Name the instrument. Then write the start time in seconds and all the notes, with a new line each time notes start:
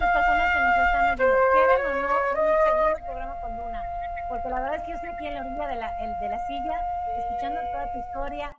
flute
0.00 F5
1.18 C5
1.76 C#5
2.34 D#5
2.93 F5